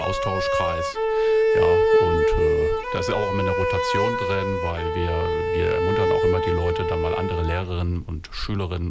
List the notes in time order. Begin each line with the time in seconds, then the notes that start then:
0.00 C#5
0.94 A4
2.83 B4
4.76 A4